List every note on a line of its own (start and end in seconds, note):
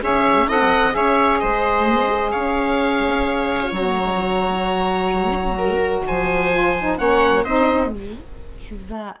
0.00 0.48 C#4
0.00 0.47 G#4
0.00 0.48 C#5
0.00 0.50 E5
0.48 0.95 C4
0.48 0.90 A4
0.48 0.95 D#5
0.48 0.93 F#5
0.90 1.42 C#4
0.90 3.69 G#4
0.90 1.38 E5
0.96 1.40 C#5
1.38 2.34 G#3
1.38 2.31 C5
1.38 2.31 D#5
2.31 3.71 C#4
2.31 5.57 C#5
2.31 3.70 F5
3.71 6.04 F#3
3.71 6.51 F#4
3.71 6.07 A#5
5.57 6.03 A#4
6.07 6.99 F3
6.07 7.00 C5
6.07 6.98 G#5
6.51 6.75 F4
6.79 6.97 D#4
6.97 7.45 A#3
6.97 7.44 C#4
6.97 7.44 C#5
6.97 7.44 F#5
7.44 7.92 C4
7.44 7.92 D#4
7.44 7.90 C5
7.44 7.90 D#5